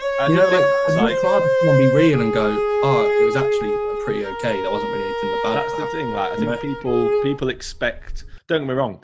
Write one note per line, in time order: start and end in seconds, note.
0.00 1.05 C#5
1.08 2.11 C5
2.11 4.22 G#4
4.23 6.85 A#4
6.85 7.37 G#4